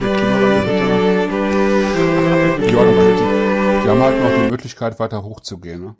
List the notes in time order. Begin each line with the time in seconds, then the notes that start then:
0.00 G3 G4 B4 D5
0.63 F#3 D4 A4
1.28 G3 G4 B4
1.93 E3 E4 C5
2.56 F#3 D4 A4
3.22 G3 B4
3.52 G4
3.85 A3 C4 C5
4.21 F#4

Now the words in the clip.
Der Klimawandel wird da. Ach, apropos Ja, Klimawandel. die, die, die haben halt noch die Möglichkeit, weiter hochzugehen, ne?